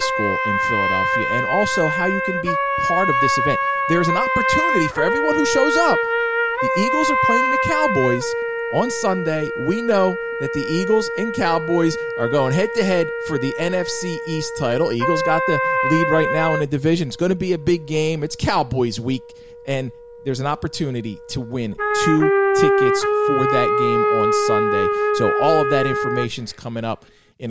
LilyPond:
\new Staff \with { instrumentName = "trumpet" } { \time 4/4 \tempo 4 = 73 c''2. cis''4~ | cis''4 c''4 ais'2 | c''2 ais'2~ | ais'1~ |
ais'2~ ais'16 c''4.~ c''16~ | c''16 ais'2.~ ais'8.~ | ais'2~ ais'8 gis'8 g'4 | gis'1 | }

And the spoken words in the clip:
School in Philadelphia, and also how you can be part of this event. There's an opportunity for everyone who shows up. The Eagles are playing the Cowboys on Sunday, we know that the Eagles and Cowboys are going head to head for the NFC East title. Eagles got the lead right now in the division. It's going to be a big game. It's Cowboys week, and there's an opportunity to win two tickets for that game on Sunday. So all of that information's coming up in